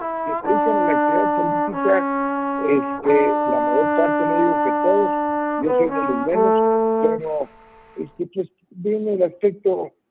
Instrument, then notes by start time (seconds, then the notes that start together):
trombone
0.00 E4
0.45 D4
1.71 C#4
3.07 D4
5.65 B3
5.87 C#4
6.33 A3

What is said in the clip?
que se dedican a la actividad política, este, la mayor parte, no digo que todos, yo soy de los menos, pero este, pues viene el aspecto